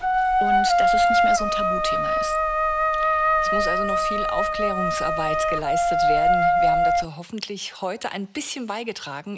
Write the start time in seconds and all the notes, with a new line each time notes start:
0.00 F#5
0.69 F5
1.37 D#5
5.62 F5